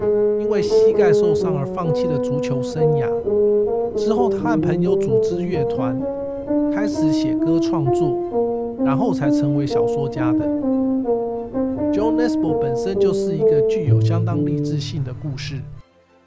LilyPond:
\new Staff \with { instrumentName = "tuba" } { \time 4/4 \tempo 4 = 130 gis4. a8 gis4 fis4 | b2 ais4 gis4 | ais8 gis8 g8 dis8 f8 g8 a8 f8 | ais8 c'8 cis'4 d'4 dis'4 |
e'4 f'4 ais4 c'4 | d'4 ais4 dis'8 d'8 c'4 | ais4 c'8 d'8 dis'4 ais4 | g4 a4 a,4 d4 | }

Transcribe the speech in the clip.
因为膝盖受伤而放弃了足球生涯。之后，他和朋友组织乐团，开始写歌创作。然后才成为小说家的。John Nesbo 本身就是一个具有相当励志性的故事。